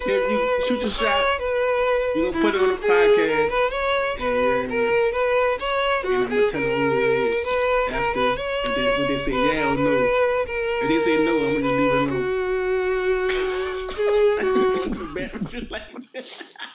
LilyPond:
\new Staff \with { instrumentName = "violin" } { \time 4/4 \tempo 4 = 129 b'2 cis''4 b'4~ | b'4 e'8 fis'8 gis'4 ais'8 b'8 | cis''4 b'4 ais'4 b'4 | cis''4 fis'8 gis'8 ais'2 |
b'4 ais'8 b'8 cis''2 | b'8 ais'8 b'4. ais'4.~ | ais'4 b'4 fis'2~ | fis'2 gis'4 fis'4 | }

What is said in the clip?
If you shoot your shot, you're gonna put it on the podcast, and you're me. And I'm gonna tell them who it is after if they if they say yeah or no. If they say no, I'm gonna just leave it alone. I just want to with you like that.